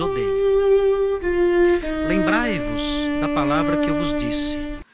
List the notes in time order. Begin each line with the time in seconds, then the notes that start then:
0.00 G4
1.21 F4
1.82 D#4
2.41 D4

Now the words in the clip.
odeia. Lembrai-vos da palavra que eu vos disse: